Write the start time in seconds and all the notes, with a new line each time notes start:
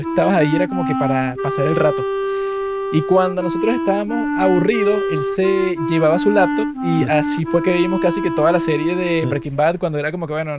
0.00 E4
0.35 D4
0.66 C4
1.35 G4
3.37 E4
4.04 D4
4.70 G4
5.40 F4
5.73 E4
6.06 D4
6.73 C4
7.06 D4
7.42 E4